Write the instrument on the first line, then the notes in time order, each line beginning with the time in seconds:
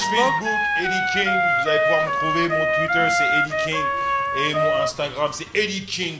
trumpet
0.00 A#5
0.43 G#5
0.83 F#5
1.25 F5
1.65 D#5
2.06 C#5
2.49 D#5
2.87 F5
3.50 D#5
3.72 C#5
4.52 D#5